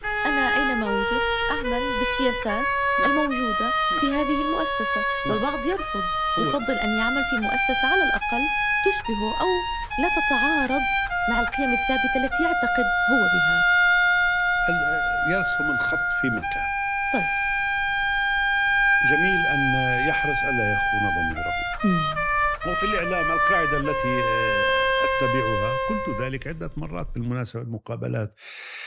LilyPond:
\new Staff \with { instrumentName = "oboe" } { \time 4/4 \tempo 4 = 73 gis'4 ais'4 b'4 cis''4 | dis''4 cis''2 dis''4 | f''4 g''4 gis''4 ais''4 | gis''4 g''8 f''8 g''4 f''4~ |
f''1 | g''1~ | g''2 f''8 dis''8 d''8 dis''8 | d''4 c''2. | }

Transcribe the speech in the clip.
أنا أينما وجدت أعمل بالسياسات نعم. الموجودة في نعم. هذه المؤسسة نعم. والبعض يرفض يفضل أن يعمل في مؤسسة على الأقل تشبهه أو لا تتعارض مع القيم الثابتة التي يعتقد هو بها يرسم الخط في مكان طيب جميل أن يحرص ألا يخون ضميره مم. وفي الإعلام القاعدة التي آه، أتبعها قلت ذلك عدة مرات بالمناسبة المقابلات